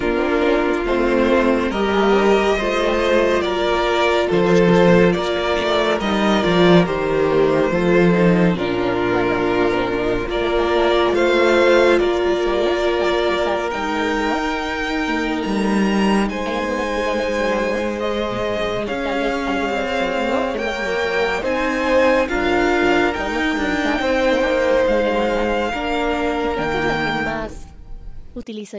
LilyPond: <<
  \new Staff \with { instrumentName = "violin" } { \time 4/4 \tempo 4 = 70 ais'4 c''4 dis''2 | d''4 c''4 d''4 dis''8 d''8 | c''2 ais'2 | d''4 f''4 d''2 |
g''2 ais''4 gis''4~ | gis''4 dis''4 f''2 | g''4 gis''4 f''4 g''4~ | g''4 f''2 g''4 | }
  \new Staff \with { instrumentName = "violin" } { \time 4/4 f'2 ais'4 c''4 | ais'4 a'4 ais'2~ | ais'4 a'4 f'2 | ais'4 c''4 ais'2~ |
ais'2. c''4~ | c''2 cis''2~ | cis''4 c''4 ais'2 | c''2 ais'2 | }
  \new Staff \with { instrumentName = "viola" } { \time 4/4 d'4 c'4 g'4 f'4~ | f'2. dis'8 f'8 | g'4 f'8 dis'8 d'2 | f'1 |
dis'1~ | dis'4 gis'2. | ais'4 dis'4 f'4 dis'4~ | dis'2 d'4 ais4 | }
  \new Staff \with { instrumentName = "cello" } { \time 4/4 ais4 a4 g4 a4 | ais4 f4 ais8 a8 g8 f8 | dis4 f4 ais,2 | ais4 a4 ais2 |
dis'2 g4 gis4~ | gis2 cis'4 c'4 | ais4 c'4 d'4 dis'8 d'8 | c'8 ais8 gis4 ais4 dis4 | }
>>